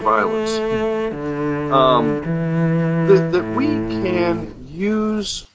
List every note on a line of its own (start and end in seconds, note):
0.00 1.11 A3
1.11 2.22 D3
2.25 3.34 E3
3.34 4.45 A2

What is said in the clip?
violence, um, that, that we can use